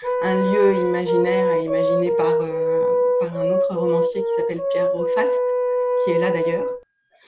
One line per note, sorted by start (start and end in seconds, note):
0.02 1.05 B4
1.05 1.23 A#4
1.23 1.65 B4
1.66 2.05 C#5
2.05 2.47 A#4
2.48 3.30 B4
3.31 3.73 C#5
3.74 4.13 B4
4.13 4.55 A#4
4.55 4.96 C#5
4.96 6.83 B4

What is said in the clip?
lieu imaginaire et imaginé par, par un autre romancier qui s'appelle Pierre Rofaste, qui est là d'ailleurs.